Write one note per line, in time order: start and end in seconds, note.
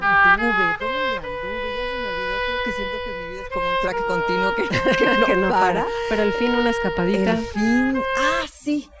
0.01 0.37 G4
0.37 0.77 G#4
0.79 1.20 C5
1.22 3.50 B4
3.50 3.90 C5
3.92 4.72 A#4
4.72 5.53 C5
5.54 7.54 A#4
7.54 7.93 G#4
7.93 8.44 C5